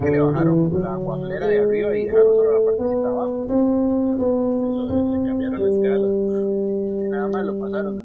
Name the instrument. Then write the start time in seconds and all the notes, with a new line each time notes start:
tuba
0.00 D3
0.35 E3
0.72 F#3
1.40 G#3
2.11 A3
2.78 B3
3.49 C4
4.19 B3
4.89 C4
5.57 G3